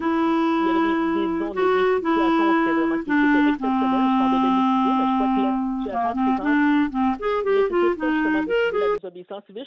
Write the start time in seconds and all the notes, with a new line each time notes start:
0.00 E4
1.53 F#4
2.01 E4
3.05 D4
3.59 C4
5.90 A#3
6.13 C4
6.41 D4
6.90 C4
7.19 G#4
7.43 G4
7.69 F4
7.95 D#4
8.46 A#4
8.72 G#4